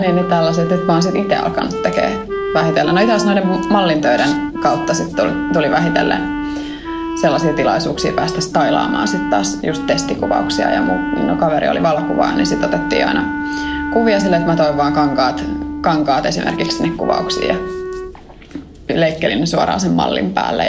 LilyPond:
\new Staff \with { instrumentName = "clarinet" } { \time 4/4 \tempo 4 = 106 g'2. a'4 | g'4 f'4 e'4 d'4 | e'4 d'2. | e'2 fis'4 d'4~ |
d'4 cis'4 d'2~ | d'8 cis'8 d'2.~ | d'1~ | d'4 e'4 fis'2 | }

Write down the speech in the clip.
Niin, niin tällaiset, että mä oon sitten itse alkanut tekemään vähitellen. No itse asiassa noiden mallintöiden kautta sitten tuli, tuli vähitellen sellaisia tilaisuuksia päästä stylaamaan sitten taas just testikuvauksia. Ja mun no, kaveri oli valokuvaaja, niin sitten otettiin aina kuvia sille, että mä toin vaan kankaat, kankaat esimerkiksi sinne kuvauksiin ja leikkelin ne suoraan sen mallin päälle.